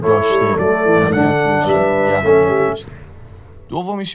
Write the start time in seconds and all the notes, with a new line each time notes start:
0.00 A3 E4 A4 C#5
0.29 G3
0.58 F#3 A3 D5
0.85 E3
1.12 D3 D4 F#5
1.65 G3 B4 E5
2.23 A3 C#4 A4
2.47 G4